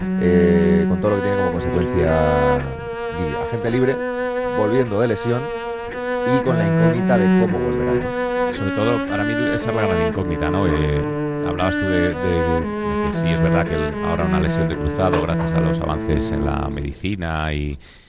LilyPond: \new Staff \with { instrumentName = "cello" } { \time 4/4 \tempo 4 = 114 fis2 b4 b,4 | b4 ais2 b4~ | b4~ b16 ais2 b8.~ | b16 e4 fis4 b,4 b8.~ |
b16 cis'4 d'4 a4 d8.~ | d2 d'4 b4 | gis4 e4 a8 gis8 fis8 e8 | d4 e4 a,2 | }